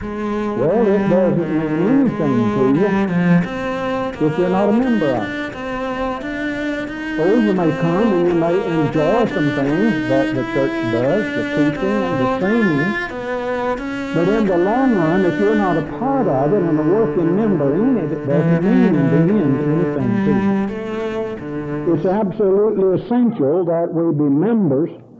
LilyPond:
\new Staff \with { instrumentName = "cello" } { \time 4/4 \tempo 4 = 87 gis4 g4 dis4 gis4 | g8 f8 c'4 ais4 dis'8 d'8 | c'4 d'4 dis'4 c'4 | ais4 c'8 d'8 dis'4 e'4 |
d'4 c'4 f'4 b4 | cis'4 d'2 d4~ | d2~ d8 e8 fis8 e8 | d4 g4 a4 d4 | }